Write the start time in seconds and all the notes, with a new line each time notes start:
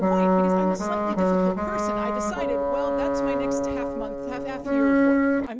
0.00 F#3
0.78 G#3
1.15 F#3
1.55 G#3
2.34 C#3
4.63 C#4